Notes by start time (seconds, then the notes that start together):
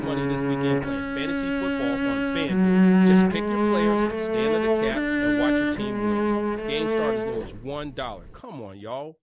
0.00 C#3
0.83 C#4
2.48 F#3
3.31 G#3
4.10 A3
4.93 D4
5.77 G#3
6.58 A3